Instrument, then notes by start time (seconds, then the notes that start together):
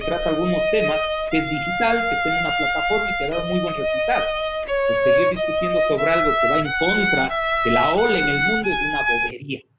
violin
0.00 D#5
1.30 F5
3.32 D#5
4.67 C#5
5.36 D#5
5.97 E5
6.64 F#5
7.29 E5
7.96 F#5
8.63 G#5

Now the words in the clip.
trata algunos temas, que es digital, que está en una plataforma y que ha dado muy buen resultado. Pues seguir discutiendo sobre algo que va en contra de la ola en el mundo es una bobería.